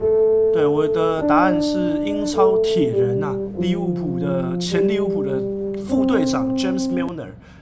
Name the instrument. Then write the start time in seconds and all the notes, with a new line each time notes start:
tuba
0.00 A3
1.19 D4
2.33 A3
2.91 G3
3.57 F3
4.70 G3
5.88 C4